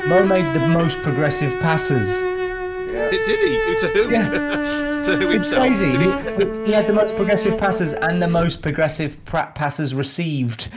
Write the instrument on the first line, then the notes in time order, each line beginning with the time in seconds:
cello
0.00 F#4
0.25 E4
0.81 F#4
2.97 A4
4.05 D4
5.67 C#4
6.21 A3